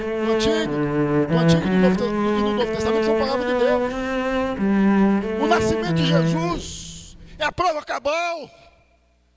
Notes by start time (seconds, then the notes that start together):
0.00 A3
0.65 D3
1.28 E3
1.64 F#3
1.95 G#3
2.62 A3
3.27 B3
3.90 C4
4.58 G3
5.22 A3
5.85 E3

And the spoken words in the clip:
do Antigo, do, do Antigo e do Novo, do, e do Novo Testamento são palavra de Deus. O nascimento de Jesus é a prova cabal